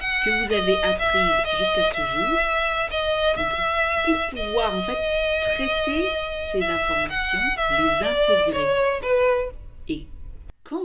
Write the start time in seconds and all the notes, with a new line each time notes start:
0.00 F#5
0.50 D#5
0.99 E5
1.44 D#5
1.93 E5
2.90 D#5
3.35 E5
4.35 D#5
6.60 E5
7.09 F#5
7.57 E5
8.03 D5
8.52 C#5
9.02 B4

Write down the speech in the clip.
que vous avez apprises jusqu'à ce jour. Donc, pour pouvoir en fait traiter ces informations, les intégrer. Et quand